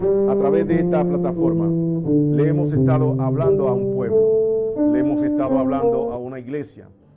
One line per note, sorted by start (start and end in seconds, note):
0.00 0.65 G3
0.69 1.35 F3
1.35 2.03 E3
2.05 2.73 D3
2.75 3.42 C3
3.42 4.08 G3
4.08 4.76 A3
4.76 5.44 D4
5.47 5.79 C4
5.79 6.13 A#3